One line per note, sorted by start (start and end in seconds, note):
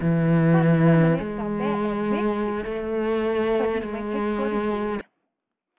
0.00 1.18 E3
1.18 2.64 G#3
2.64 3.81 A3
3.81 4.98 G#3